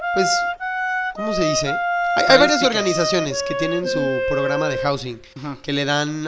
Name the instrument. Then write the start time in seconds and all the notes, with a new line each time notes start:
clarinet
0.00 F5
0.59 F#5
1.15 D#5
1.65 F5
2.72 D#5
3.29 C#5
3.82 C5